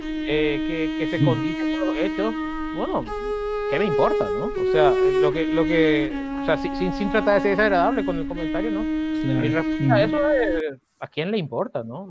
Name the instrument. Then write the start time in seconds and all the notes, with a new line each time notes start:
viola
0.00 D#4
3.06 G#4
4.55 F#4
5.33 D#4
6.09 C#4
8.35 D#4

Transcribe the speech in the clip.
eh, que, que, se condice con los hechos, bueno, ¿qué me importa, no? O sea, lo que, lo que, o sea, sin, sin tratar de ser desagradable con el comentario, ¿no? Mi respuesta a eso es, ¿a quién le importa, no?